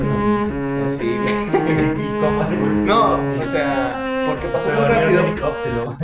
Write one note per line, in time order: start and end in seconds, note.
0.01 0.49 G#3
0.49 0.98 C#3
1.02 1.47 G#3
1.47 1.95 D#3
1.95 2.44 G#3
2.45 2.92 G#2
2.92 3.41 C#3
3.44 3.91 C#4
3.91 4.37 C4
4.37 4.86 A#3
4.88 5.37 G#3
5.39 5.86 A#3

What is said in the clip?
un ovni. Eh, sí. ¿Y cómo aseguras que No, ovni? o sea, porque pasó Pero muy un rápido, helicóptero.